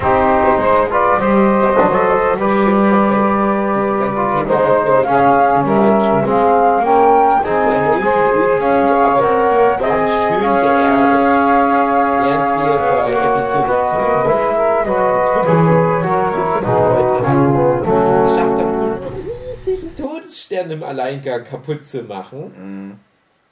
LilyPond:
<<
  \new Staff \with { instrumentName = "flute" } { \time 4/4 \tempo 4 = 101 c''4. d''8 dis''2 | d''2.~ d''8 c''8~ | c''8 f''4 e''4 f''4 g''8~ | g''8 gis''2 f''4 fis''8~ |
fis''8 gis''4 f''2~ f''8~ | f''2 fis''4 dis''4 | e''4 dis''4 cis''2 | b'4 gis'4 fis'2 | }
  \new Staff \with { instrumentName = "saxophone" } { \time 4/4 g'4 c''8 b'8 c''2 | b'2.~ b'8 c''8~ | c''8 gis'4 ais'4 gis'4 ais'8~ | ais'8 gis'4 c''4 cis''4.~ |
cis''8 dis''4 cis''2~ cis''8~ | cis''2. b'4~ | b'8 ais'8 b'2 ais'4 | gis'8 fis'8 f'4 cis'2 | }
  \new Staff \with { instrumentName = "trombone" } { \time 4/4 dis'4. f'8 g'4 d'16 a'8. | g'2. f'8 dis'8~ | dis'8 cis'2 c'4 cis'8~ | cis'8 dis'4 gis'2 ais'8~ |
ais'8 gis'2.~ gis'8~ | gis'2 fis'2 | e'4 fis'4 gis'4 fis'8 e'8 | dis'4 cis'8 b8 a2 | }
  \new Staff \with { instrumentName = "double bass" } { \time 4/4 c'4 gis4 g4 fis4 | g2.~ g8 gis8~ | gis8 cis'4 g4 gis4 ais8~ | ais8 c'4 gis4 cis'4 c'8 |
ais8 c'4 cis'2~ cis'8~ | cis'4. b8 ais4 b8 ais8 | gis4 fis4 e4 fis4 | b,4 cis4 fis2 | }
>>